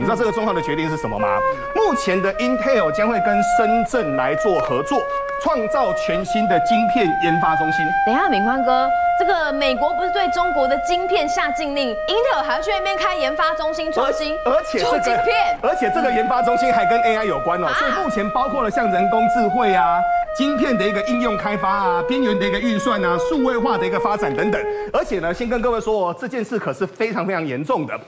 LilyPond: \new Staff \with { instrumentName = "flute" } { \time 4/4 \tempo 4 = 77 ais'4. c''8 cis''4 dis''4 | f''4 dis''4 cis''4 dis''4 | f''4 g''2 f''4 | dis''8 f''2~ f''8 dis''4~ |
dis''2. f''4 | fis''4 f''4 dis''2 | f''4 fis''8 f''8 dis''4. cis''8 | b'4 cis''8 b'8 ais'4 gis'4 | }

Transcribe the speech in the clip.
你知道这个重要的决定是什么吗？嗯、目前的 Intel 将会跟深圳来做合作。创造全新的晶片研发中心。等一下，敏宽哥，这个美国不是对中国的晶片下禁令，Intel 还要去那边开研发中心创新，而且这个晶片，而且这个研发中心还跟 AI 有关哦。嗯、所以目前包括了像人工智慧啊、晶片的一个应用开发啊、边缘的一个运算啊、数位化的一个发展等等。而且呢，先跟各位说哦，这件事可是非常非常严重的。